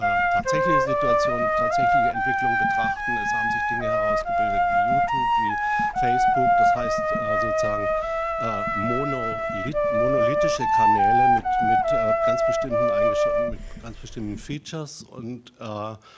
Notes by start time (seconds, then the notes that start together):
0.00 F5
0.44 C5
0.86 D5
1.27 D#5
1.70 F5
2.13 G5
2.95 G#5
3.80 D#5
4.24 F5
5.07 A#5
5.49 G#5
5.93 F#5
6.34 F5
6.75 D#5
8.01 E5
9.73 D5
10.59 A5
10.97 G5
11.42 F#5
11.82 E5
12.69 D5